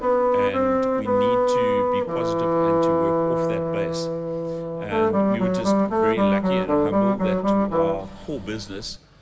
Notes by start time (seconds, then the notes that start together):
0.00 B3
0.52 C4
1.04 B3
2.06 E3
4.90 A3
5.11 G3
5.38 F#3
5.63 G3
5.89 A3
6.16 G3
6.42 F#3
6.66 D3
6.90 G3
7.18 F#3
7.42 G3
7.70 E3